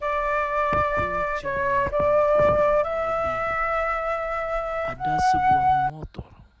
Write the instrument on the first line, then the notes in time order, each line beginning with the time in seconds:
flute
0.00 D5
1.42 C#5
1.91 D5
2.83 E5
4.97 F#5